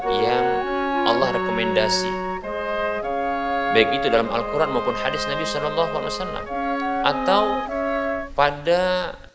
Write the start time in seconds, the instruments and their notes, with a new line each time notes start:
0.00 bassoon A#3, clarinet F#4, oboe C#5, flute F#5
0.60 bassoon C#4, flute G#5
0.92 clarinet F4
1.20 bassoon F#3, clarinet F#4, flute A#5
2.41 bassoon G#3, clarinet G#4, oboe C5, flute D#5
3.02 bassoon C#3, oboe C#5, flute F5
4.22 bassoon G#3, oboe C5, flute D#5
6.45 bassoon C#4, oboe C#5, flute F5
6.79 flute F#5
7.07 bassoon C4, oboe D#5, flute G#5
7.66 bassoon C#4, oboe C#5, flute E5